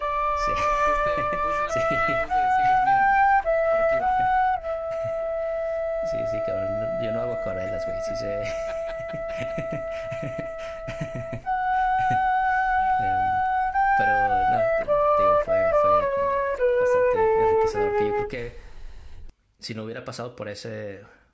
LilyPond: \new Staff \with { instrumentName = "flute" } { \time 4/4 \tempo 4 = 105 d''2. e''4 | fis''4 g''4 e''4 fis''4 | e''1~ | e''1~ |
e''1 | fis''1 | g''4 fis''8 e''8 d''4 e''8 d''8 | cis''4 b'4 a'4 gis'4 | }